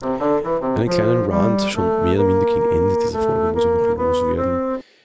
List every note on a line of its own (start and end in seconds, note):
0.01 0.19 C3
0.19 0.40 D3
0.43 0.60 E3
0.60 0.82 C3
0.86 1.29 F3
1.29 1.72 G3
1.75 2.15 A3
2.15 3.11 A#3
3.11 3.54 A3
3.54 3.96 A#3
3.96 4.35 B3
4.35 4.78 C4